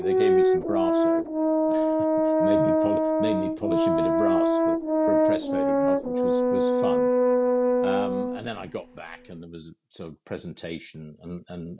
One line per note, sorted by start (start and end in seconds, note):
0.00 0.60 F#4
0.64 1.24 E4
1.25 3.60 D#4
3.60 4.79 E4
4.79 5.39 D#4
5.42 6.02 C#4
6.03 8.43 B3